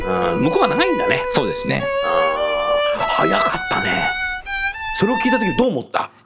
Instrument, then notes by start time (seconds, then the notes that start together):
violin
0.00 B4
1.78 C#5
2.37 D5
2.99 E5
3.52 F#5
4.45 G5
4.73 A5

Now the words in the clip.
うん向こうは長いんだね。そうですね。あー早かったね。それを聞いた時どう思った？